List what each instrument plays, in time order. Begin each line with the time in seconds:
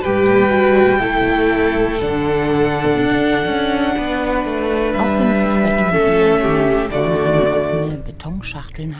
0.00 cello G3, viola G4, violin B4 G5
0.49 viola F#4
0.99 cello A3, viola E4, violin A4
2.00 cello D3, viola D4, violin F#5
2.97 cello D4
3.45 cello C#4
3.97 cello B3, violin B4
4.44 cello A3
4.92 cello G3, violin E5
5.90 cello A3, viola C#4, violin A4
6.41 violin G4
6.89 cello D3, viola A3, violin F#4 D5